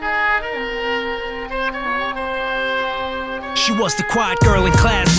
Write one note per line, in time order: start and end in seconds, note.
0.01 0.41 G#4
0.41 1.48 A#4
1.50 1.71 C5
1.73 2.15 C#5
2.15 3.41 C5
3.41 3.84 C#5
3.84 4.27 G#4
4.27 5.13 A#4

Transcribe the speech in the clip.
She was the quiet girl in class